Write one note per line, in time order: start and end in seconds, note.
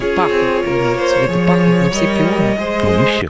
0.00 0.30 C#4
0.00 1.27 F4
0.00 0.63 G#4
0.00 1.91 C#5
0.30 0.62 C4
0.65 1.28 A#3
0.65 0.97 A#4
0.97 1.28 C5
1.27 1.91 F3
1.27 1.91 G#4
1.27 2.58 C#5
1.91 2.56 G3
1.91 2.57 A#4
1.91 3.22 D#5
2.57 3.21 G#3
2.57 3.22 G#4
2.57 3.22 C5